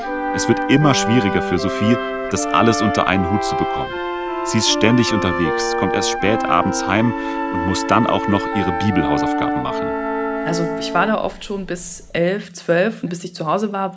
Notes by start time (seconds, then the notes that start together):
0.00 B3 D4 G4 G5
0.79 G3 G4 B4
1.56 C4 C5 E5
2.31 D4 A4 D5 F5
3.10 E4 G4 C5 G5
3.88 F4 A5
4.26 E4
4.63 D4 D5
5.05 C4
5.42 A#3 G5
6.18 C4 E4 C5
6.55 A#4
6.94 C#4 A4 A5
8.51 G5
8.87 D4 F#5
9.63 A3 C#4 E5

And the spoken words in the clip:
Es wird immer schwieriger für Sophie, das alles unter einen Hut zu bekommen. Sie ist ständig unterwegs, kommt erst spät abends heim und muss dann auch noch ihre Bibelhausaufgaben machen. Also ich war da oft schon bis elf, zwölf und bis ich zu Hause war,